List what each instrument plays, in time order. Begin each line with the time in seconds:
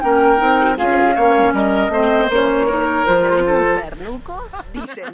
0.00 bassoon A#3, clarinet C#4, oboe A#4, flute G5
0.37 bassoon C4, clarinet D#4
0.76 bassoon C#4, clarinet F4, oboe G#4, flute F5
1.15 bassoon A#3, clarinet C#4, oboe C#5
1.52 bassoon G3, oboe A#4, flute D#5
1.88 bassoon A3, clarinet C4, oboe C5
2.29 bassoon A#3, clarinet C#4, flute C#5
2.66 clarinet D#4, oboe A#4
3.05 bassoon F3, clarinet F4, flute C5
3.46 oboe A4